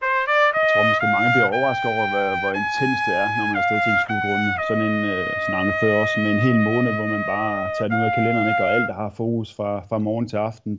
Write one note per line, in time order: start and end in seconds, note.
0.01 0.27 C5
0.27 0.52 D5
0.53 1.00 D#5
1.00 1.50 F5
1.52 2.53 G5
2.53 3.54 G#5
3.54 4.05 F5
4.08 4.57 F#5
4.57 7.88 D#5
7.89 8.90 F5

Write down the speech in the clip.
Jeg tror måske mange bliver overrasket over, hvor, hvor intens det er, når man er afsted til en slutrunde. Sådan en, øh, sådan før også, med en hel måned, hvor man bare tager den ud af kalenderen, ikke? og alt der har fokus fra, fra morgen til aften.